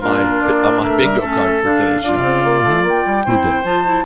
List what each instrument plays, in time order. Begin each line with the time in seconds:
0.00 bassoon A#2, clarinet D4, oboe F4, flute A#4
0.40 bassoon A#3, flute D5
0.82 bassoon A3, oboe A#4, flute E5
1.02 bassoon G3
1.20 bassoon A3, clarinet C#4, oboe A4
1.63 bassoon D3, clarinet D4, flute F5
2.01 bassoon D4, clarinet F4, oboe D5
2.22 bassoon C4
2.44 bassoon A#3
2.63 bassoon A3
2.83 bassoon A#3, flute G5
3.05 bassoon G3
3.24 bassoon C4, clarinet E4, oboe C5
3.63 bassoon F3, clarinet F4, flute A5
3.84 clarinet E4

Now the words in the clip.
my on my bingo card for today's show. Mm-hmm. Who did?